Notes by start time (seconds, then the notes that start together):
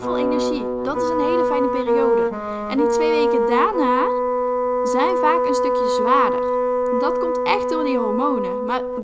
0.00 B2
0.93 B3
1.85 A#3
2.30 G#3
2.76 A#3
3.71 B3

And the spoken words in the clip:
veel energie. Dat is een hele fijne periode. En die twee weken daarna zijn vaak een stukje zwaarder. Dat komt echt door die hormonen. Maar